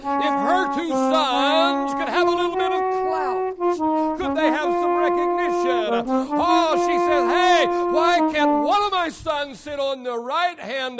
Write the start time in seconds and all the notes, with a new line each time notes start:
0.00 C#4
0.86 C4
1.27 C#4
2.11 F4
2.49 F#4
3.55 F4
3.76 D#4
4.18 C#4
4.37 D#4
4.59 F4
5.83 A#3
6.05 C4
6.27 D4
6.44 E4
6.66 F4
8.13 D#4
8.35 D4